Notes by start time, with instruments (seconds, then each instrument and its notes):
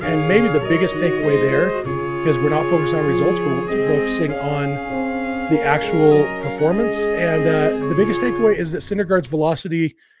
0.00 tuba D#3, viola G#4, violin C#5, trumpet F5
0.30 tuba C#3
0.61 tuba F#3, viola A#4, trumpet D#5
0.91 tuba D#3, viola F#4
1.20 tuba G#3, viola D#4, violin C5
1.48 viola F4
1.70 viola F#4
1.84 tuba C#3, viola F4, violin G#4, trumpet C#5
3.05 tuba F3
3.66 tuba G#3, viola C4, trumpet D#5
4.26 tuba C#4, viola C#4, trumpet F5
4.89 tuba C4
5.50 tuba A#3, violin A#4
5.81 tuba G#3
6.10 tuba F#3, trumpet D#5
6.42 trumpet F5
6.58 trumpet F#5
6.70 tuba G#3, violin G#4, trumpet D#5
7.35 viola C4
7.80 trumpet C#5
7.95 tuba C#3, viola F4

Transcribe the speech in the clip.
And maybe the biggest takeaway there, because we're not focused on results, we're focusing on the actual performance. And uh, the biggest takeaway is that Syndergaard's velocity